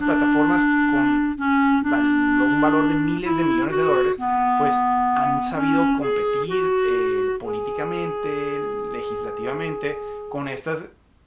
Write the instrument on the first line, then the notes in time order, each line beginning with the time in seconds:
clarinet
0.00 D4
1.37 C#4
1.82 D4
3.23 E4
3.68 F#4
4.18 B3
5.54 C#4
6.00 G#4
6.47 F#4
7.39 G#4